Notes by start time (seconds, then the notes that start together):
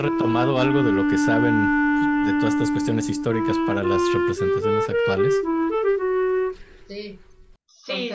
0.00 E4
0.54 D4
3.28 E4
3.80 F4
4.35 G4
4.60 A4
4.89 A#4
5.16 G4
5.42 E4
5.70 A4
5.83 G4
5.97 F#4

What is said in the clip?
retomado algo de lo que saben pues, de todas estas cuestiones históricas para las representaciones actuales? Sí, Sí,